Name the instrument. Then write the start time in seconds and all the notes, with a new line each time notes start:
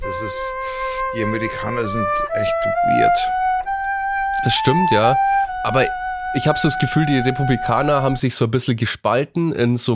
flute
0.01 C5
1.82 D5
2.29 E5
2.74 F5
3.16 F#5
3.65 G5
4.54 A5
5.01 G5
5.45 F#5